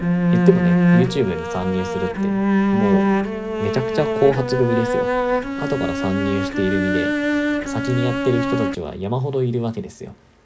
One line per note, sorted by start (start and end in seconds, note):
0.00 1.06 F3
1.06 2.15 A#3
2.16 3.24 G3
3.24 4.33 A3
4.34 5.42 B3
5.42 6.52 C#4
6.52 7.61 D4
7.64 8.73 C#4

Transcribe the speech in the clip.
言ってもね、YouTube に参入するって、もう、めちゃくちゃ後発組ですよ。後から参入している身で、先にやってる人たちは山ほどいるわけですよ。